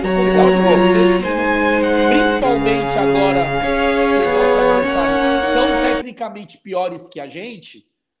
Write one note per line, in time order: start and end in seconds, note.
0.00 1.23 F#3
0.00 0.60 F#4
0.00 1.21 C#5
0.00 1.23 A#5
0.62 1.22 F4
1.21 2.42 G#3
1.21 2.43 D#4
1.21 2.41 C5
1.21 1.82 G#5
1.82 2.42 F#5
2.42 3.62 C#3
2.42 3.63 C#4
2.42 3.62 G#4
2.42 4.83 F5
3.62 4.22 C#4
3.62 4.81 G#4
3.62 6.02 C#5
4.24 4.83 B3
4.81 6.02 A#3
4.81 5.41 C#4
4.81 6.02 F#5
5.43 6.02 D#4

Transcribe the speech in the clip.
eu concordo com você, Chino. Principalmente agora que os nossos adversários são tecnicamente piores que a gente,